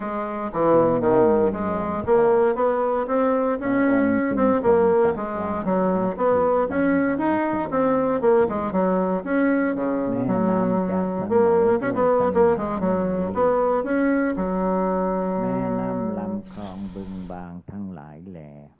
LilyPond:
\new Staff \with { instrumentName = "bassoon" } { \time 4/4 \tempo 4 = 117 gis4 e4 dis4 gis4 | ais4 b4 c'4 cis'4~ | cis'8 c'8 ais4 gis4 fis4 | b4 cis'4 dis'4 c'4 |
ais8 gis8 fis4 cis'4 cis4 | fis2 ais4 cis'16 b8. | ais8 gis8 fis4 b4 cis'4 | fis1 | }